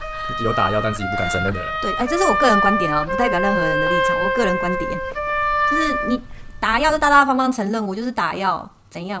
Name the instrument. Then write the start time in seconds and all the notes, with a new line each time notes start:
oboe
0.00 D#5
0.99 F5
1.53 D#5
2.05 D5
3.07 C5
5.14 D5